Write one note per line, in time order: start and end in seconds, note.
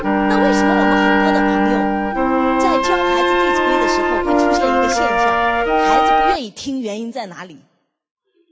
0.00 2.14 G3
0.00 2.11 D4
0.00 2.15 A#4
0.00 2.81 G5
2.11 2.82 C4
2.11 2.82 E4
2.11 4.25 C5
2.81 3.51 F4
2.81 4.94 F4
2.81 4.23 A5
3.51 4.22 D#4
4.24 4.59 D4
4.24 4.59 A#4
4.24 5.67 F5
4.59 4.93 C4
4.59 4.94 C5
4.93 5.64 A#3
4.93 6.35 A#4
4.93 5.65 D5
5.65 6.36 D#4
5.65 6.35 D#5
5.65 6.36 G5